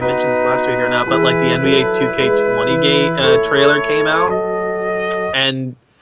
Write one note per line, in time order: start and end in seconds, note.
0.00 1.06 B3
0.00 1.06 D#4
0.00 1.06 F#4
0.00 3.21 B4
1.06 1.60 E3
1.06 4.28 E4
1.06 1.60 G#4
1.61 2.15 F#3
1.61 2.15 A4
2.15 2.66 G#3
2.15 3.20 B4
2.66 3.19 E3
3.20 4.26 A3
3.20 5.34 A4
3.20 4.28 C#5
4.26 5.33 F#3
4.26 5.34 F#4
4.26 5.34 D#5